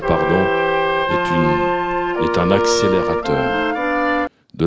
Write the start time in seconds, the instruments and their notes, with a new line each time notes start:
0.00 bassoon E3, clarinet G4, oboe C5, flute G5
1.07 bassoon F3, clarinet F4, flute A5
2.15 bassoon A#3, oboe A#4, flute D5
3.22 bassoon A3, clarinet C4, oboe C5, flute F5
3.49 clarinet D#4
3.74 bassoon B3, clarinet D4, oboe D5